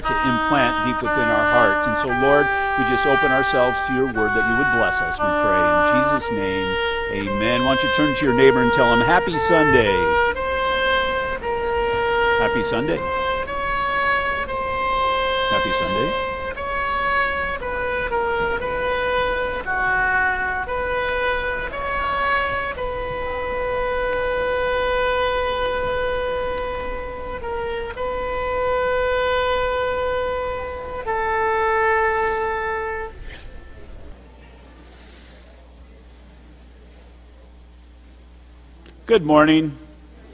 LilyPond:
\new Staff \with { instrumentName = "oboe" } { \time 4/4 \tempo 4 = 58 dis'4 d'4 g'2 | fis'4 d'4 ais'4 c''4 | ais'4 a'8 ais'8 c''4 ais'4~ | ais'8 c''8 cis''4 c''2 |
cis''4 b'8 ais'8 b'4 fis'4 | b'4 cis''4 b'2~ | b'2~ b'8 ais'8 b'4~ | b'2 a'2 | }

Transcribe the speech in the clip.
to implant deep within our hearts. And so, Lord, we just open ourselves to your word that you would bless us, we pray. In Jesus' name, Amen. Why don't you turn to your neighbor and tell him, Happy Sunday. Happy Sunday. Happy Sunday. Good morning.